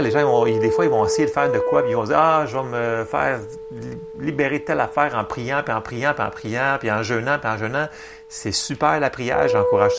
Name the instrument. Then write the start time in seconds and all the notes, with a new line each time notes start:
horn
0.00 A4
1.37 B4
2.05 A4
9.30 B4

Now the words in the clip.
les gens, des fois, ils vont essayer de faire de quoi, puis ils vont dire Ah, je vais me faire libérer telle affaire en priant, puis en priant, puis en priant, puis en jeûnant, puis en jeûnant. C'est super la prière, j'encourage